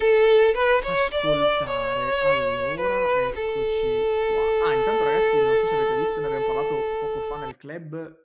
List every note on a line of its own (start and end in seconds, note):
0.00 0.54 A4
0.54 0.82 B4
0.83 1.10 C#5
1.11 1.66 D5
1.67 2.77 C#5
2.77 3.32 B4
3.35 7.51 A4